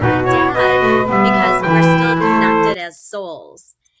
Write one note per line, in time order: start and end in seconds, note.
0.00 0.54 B2
0.00 0.25 D#4
0.00 0.53 F#4
0.00 0.25 B4
0.25 0.53 E4
0.25 0.52 C#5
0.53 0.81 B3
0.53 1.06 F#4
0.53 2.18 B4
0.53 1.09 D#5
0.81 1.09 A3
1.06 1.37 G3
1.06 1.61 B3
1.06 1.62 E5
1.37 1.64 F#3
1.62 2.20 E3
1.62 2.74 E4
1.62 2.17 G5
2.19 2.74 A3
2.19 2.74 A4
2.19 2.74 C5